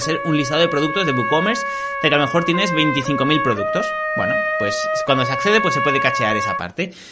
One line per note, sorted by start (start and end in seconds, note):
0.00 2.52 C#5
2.52 3.03 C5
3.04 3.55 C#5
3.56 5.07 D#5
5.07 6.60 C#5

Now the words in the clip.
ser un listado de productos de WooCommerce, de que a lo mejor tienes 25.000 productos. Bueno, pues cuando se accede, pues se puede cachear esa parte.